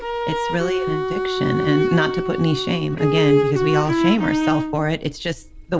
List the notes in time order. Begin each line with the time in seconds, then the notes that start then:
0.00 A#4
0.58 F#4
2.98 G#4
3.55 F#4
3.87 E4
4.18 D#4